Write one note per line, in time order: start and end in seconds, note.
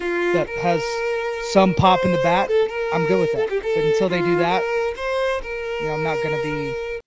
0.00 0.44 F4
0.46 1.82 A#4
1.83 2.47 C5
2.47 2.68 A4
2.68 3.36 A#4
3.36 3.47 A4
3.49 3.60 G4
3.62 4.07 A4
4.08 4.48 F4
4.48 4.94 A#4
4.96 5.41 C5
5.42 7.00 A#4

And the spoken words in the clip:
that has some pop in the bat. I'm good with that. But until they do that, you know, I'm not going to be